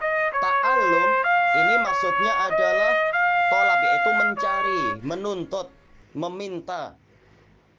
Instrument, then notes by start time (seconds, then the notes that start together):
trumpet
0.00 D#5
0.32 C#5
0.63 C5
1.23 F5
1.86 C#5
2.49 D#5
3.12 F5
4.36 C#5